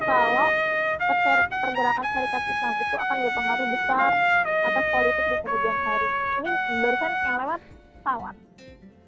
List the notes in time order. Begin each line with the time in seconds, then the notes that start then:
0.00 D#5
0.99 F5
1.50 F#5
1.74 A#5
2.02 G#5
2.98 F#5
3.97 F5
4.45 D#5
5.45 C#5
6.44 F#5